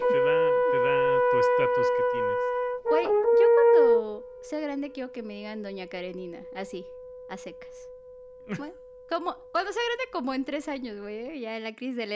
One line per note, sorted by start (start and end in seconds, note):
0.00 2.82 B4
2.85 3.05 A#4
3.06 3.24 G#4
3.24 4.04 A#4
4.04 11.34 B4